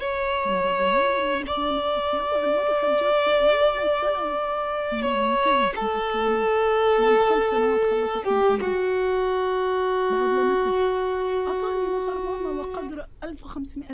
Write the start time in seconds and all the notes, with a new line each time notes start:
0.00 C#5
1.46 D5
5.01 C#5
5.75 A4
8.24 G4
8.60 F#4